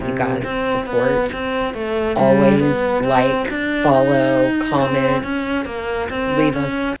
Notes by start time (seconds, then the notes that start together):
0.00 C3
0.43 C4
0.86 B3
1.32 C4
1.74 A3
2.18 G3
2.60 B3
3.03 C4
3.50 D4
3.92 D#4
4.80 C4
5.23 C#4
5.65 A#3
6.09 C4
6.53 C#4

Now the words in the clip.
you guys' support. Always like, follow, comment, leave us